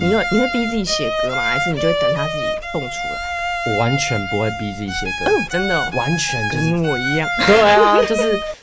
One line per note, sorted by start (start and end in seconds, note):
0.00 0.83 F5
0.86 1.29 D#5
1.29 1.72 F5
1.76 2.16 D5
2.16 2.59 D#5
2.62 4.87 F5
4.87 5.05 F#5
5.05 5.48 G#5
5.49 5.91 F#5
5.91 6.77 G#5
6.83 7.22 F#5
7.22 7.65 F5
7.66 8.52 D#5